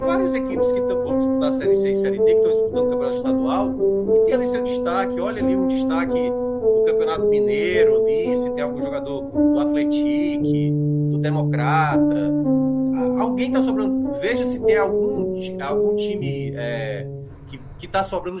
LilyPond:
\new Staff \with { instrumentName = "tuba" } { \time 4/4 \tempo 4 = 111 c'4 b4 c'4 g4 | a4 b4 c'4 g8 a8 | b2 c'4~ c'16 b8.~ | b16 a4 gis4 a4 b8.~ |
b16 cis'4 d'2 d8.~ | d2 d'4 c'4 | b4 c'4 cis'8 b8 a8 gis8 | fis4 gis4 cis2 | }